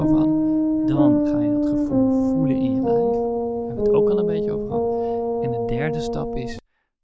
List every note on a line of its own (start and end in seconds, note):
0.00 0.94 D#4
0.95 1.89 D4
1.90 2.83 C4
2.83 3.76 A#3
3.76 4.70 G#3
4.70 6.58 A#3